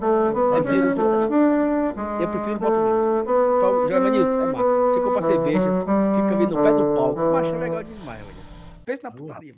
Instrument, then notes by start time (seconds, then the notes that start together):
bassoon
0.00 A3
0.33 B3
0.63 C#4
0.96 A3
1.28 D4
1.96 G#3
2.59 A3
3.25 B3
3.91 C4
4.55 B3
5.19 E3
5.52 F#3
5.85 G3
6.52 D3
7.15 E3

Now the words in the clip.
Eu bota prefiro não, o bota não, bota não. Eu prefiro o Moto Livre. Joevanilson, é massa. Você compra cerveja, fica ali no pé do palco. Macho é legal demais, Vanilson. Pensa na putaria.